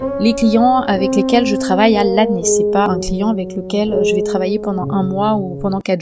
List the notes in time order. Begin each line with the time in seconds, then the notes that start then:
0.00 C#4
0.96 C4
1.94 A#3
2.41 G#3
2.89 F#3
3.88 G#3
4.81 C#3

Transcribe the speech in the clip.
les clients avec lesquels je travaille à l'année. C'est pas un client avec lequel je vais travailler pendant un mois ou pendant quatre